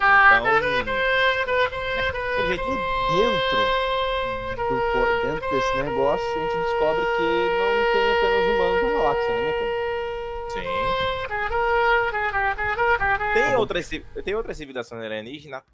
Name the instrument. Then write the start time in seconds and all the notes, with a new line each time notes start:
oboe
0.00 G4
0.44 A4
0.61 B4
0.86 C5
1.46 B4
1.71 C5
2.13 B4
2.56 C5
4.57 A#4
5.41 C5
5.85 A#4
10.64 C5
11.29 G#4
11.50 A#4
12.12 G#4
12.32 G4
12.57 G#4
12.76 A#4
12.99 G4
13.18 G#4